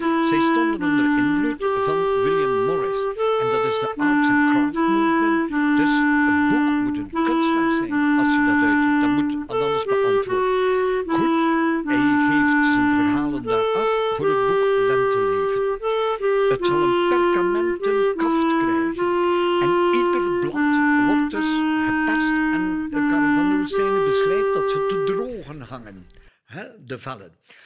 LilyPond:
\new Staff \with { instrumentName = "clarinet" } { \time 4/4 \tempo 4 = 76 e'4 d'4 g'2 | a'4 d'4 e'4 d'4~ | d'4 e'4 d'2 | a'8 g'8 fis'4 e'4 d'4~ |
d'4 a'4 g'2 | a'8 g'8 f'4. g'8 e'4 | f'2 d'4 dis'4~ | dis'4 d'4 g'2 | }